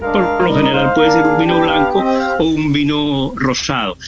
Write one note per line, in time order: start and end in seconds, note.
0.00 0.46 G#3
0.00 0.45 D4
0.00 0.73 A#4
0.00 0.49 F5
0.45 0.70 G3
0.45 0.94 D#4
0.45 0.72 D#5
0.72 0.94 G#3
0.72 0.97 C5
0.72 1.45 F5
0.94 1.43 A#3
0.94 1.94 D4
0.94 1.19 A#4
1.19 1.44 G#4
1.45 1.96 B3
1.45 2.42 G4
1.45 1.67 G5
1.67 1.91 F5
1.94 2.42 C4
1.94 2.45 C4
1.94 2.18 D#5
2.18 2.42 F5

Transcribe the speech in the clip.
Por lo general puede ser un vino blanco o un vino rosado.